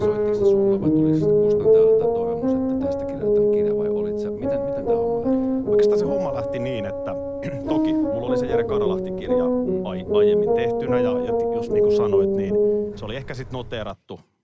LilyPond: \new Staff \with { instrumentName = "tuba" } { \time 4/4 \tempo 4 = 149 gis4 g4 dis4 gis4 | a4 ais4 c'4 cis'4 | gis2. cis'4 | ais4 c'4 gis4 cis'4~ |
cis'2. dis'4 | cis'8 b8 ais8 gis8 fis4 b4 | fis4 gis4 ais4 b4 | ais4 gis4 g4 gis4 | }